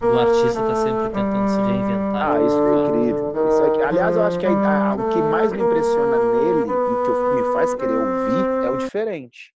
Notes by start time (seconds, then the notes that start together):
0.01 A#3
0.54 A3
1.13 G3
2.24 D3
3.33 D#3
3.89 F3
4.43 G3
4.96 A3
5.58 A#3
6.66 B3
7.78 C4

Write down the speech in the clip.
do artista tá sempre tentando se reinventar. Ah, isso é forma, incrível. Né? Isso é, aliás, eu acho que a, a, o que mais me impressiona nele e o que eu, me faz querer ouvir é o diferente.